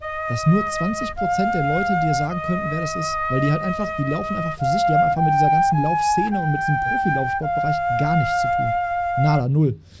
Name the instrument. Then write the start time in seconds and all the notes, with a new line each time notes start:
flute
0.01 D#5
1.16 F5
2.29 D#5
4.58 F5
5.15 G5
5.72 G#5
6.30 G5
7.41 F5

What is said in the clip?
dass nur 20% der Leute dir sagen könnten, wer das ist. Weil die halt einfach, die laufen einfach für sich, die haben einfach mit dieser ganzen Laufszene und mit diesem Profilaufsportbereich gar nichts zu tun. Nada, null.